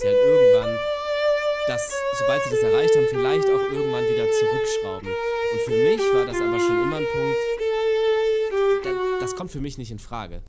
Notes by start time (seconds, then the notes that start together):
0.00 B4
0.62 D5
1.89 C#5
2.50 A4
3.14 G4
3.74 A4
5.04 A#4
5.69 A4
5.98 G4
6.32 F4
6.94 A#4
7.58 A4
8.50 G4
8.84 F#4